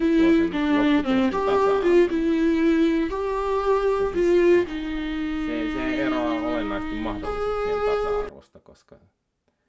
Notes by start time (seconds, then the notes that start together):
0.00 E4
0.52 D4
1.04 C4
1.31 G4
1.82 F4
2.09 E4
3.10 G4
4.14 F4
4.66 D#4
7.23 G#4